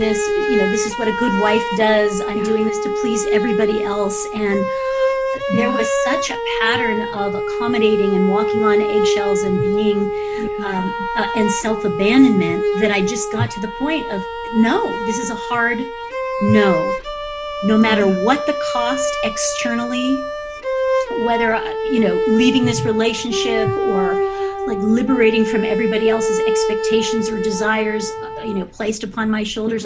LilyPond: \new Staff \with { instrumentName = "violin" } { \time 4/4 \tempo 4 = 67 gis'4 ais'4 gis'2~ | gis'4 c''4 cis''4 ais'4 | gis'1 | ais'4 gis'2 ais'4~ |
ais'2 c''4 d''4~ | d''2. c''8 ais'8 | a'2 g'2 | a'1 | }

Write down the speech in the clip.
this, you know, this is what a good wife does. I'm Yeah. doing this to please everybody else. And there was such a pattern of accommodating and walking on eggshells and being Yeah. um, uh, and self abandonment that I just got to the point of no, this is a hard no. No matter Yeah. what the cost externally, whether, uh, you know, leaving this relationship or like liberating from everybody else's expectations or desires, uh, you know, placed upon my shoulders.